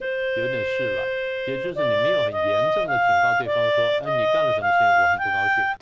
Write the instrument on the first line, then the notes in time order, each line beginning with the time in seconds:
clarinet
0.00 C5
1.75 D5
2.31 D#5
2.87 F5
3.45 D5
4.03 D#5
4.61 F5
5.18 G5